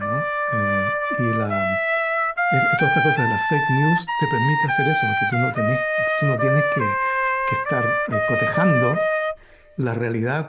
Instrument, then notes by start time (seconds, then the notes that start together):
trumpet
0.00 D5
1.49 E5
2.36 F5
2.78 G5
3.17 A5
4.07 A#5
4.68 G5
5.32 F5
5.54 D#5
6.38 D5
6.79 C5
7.65 D5
8.11 D#5
8.53 D5
8.93 D#5